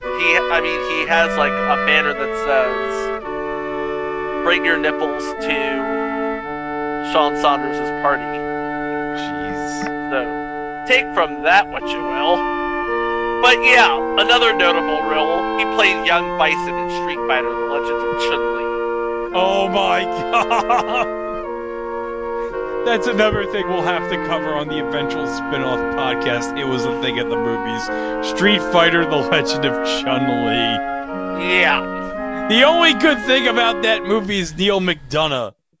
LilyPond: <<
  \new Staff \with { instrumentName = "flute" } { \time 4/4 \tempo 4 = 56 d''4 e''2 d''4~ | d''4 e''4 fis''2~ | fis''2. a''4 | ais''4 g''2 a''4 |
d''2 f''4 dis''4 | cis''4 c''2 ais'4~ | ais'2 c''4 cis''8 dis''8 | f''4 dis''2 cis''4 | }
  \new Staff \with { instrumentName = "oboe" } { \time 4/4 b'8 cis''8 d''4 cis''4 a'4~ | a'1~ | a'2. d''4~ | d''4 c''2. |
ais'2 c''2 | ais'2 a'4 f'4~ | f'4. fis'4 f'4 fis'8 | gis'4 ais'4 gis'2 | }
  \new Staff \with { instrumentName = "clarinet" } { \time 4/4 fis'4 b'4 a'8 g'8 fis'4~ | fis'4 cis'4 d'2~ | d'2. f'4~ | f'4 e'8 d'8 e'4 f'4~ |
f'1~ | f'4 fis'4 f'8 dis'8 cis'4~ | cis'2 dis'4 cis'4~ | cis'2 c'4 f'4 | }
  \new Staff \with { instrumentName = "bassoon" } { \time 4/4 b4 g4 a4 d4 | d'4 a4 d2~ | d2. d'4 | ais2 a4 f4 |
ais2 a2 | ais4 dis4 f4 ais,4~ | ais,4 ais4 a4 ais4 | cis'4 fis4 gis4 cis4 | }
>>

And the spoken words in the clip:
he. I mean, he has like a banner that says, "Bring your nipples to Sean Saunders' party." Jeez. So, take from that what you will. But yeah, another notable role. He played young Bison in Street Fighter: The Legend of Chun Li. Oh my god. That's another thing we'll have to cover on the eventual spin off podcast. It was a thing at the movies Street Fighter The Legend of Chun Li. Yeah, The only good thing about that movie is Neal McDonough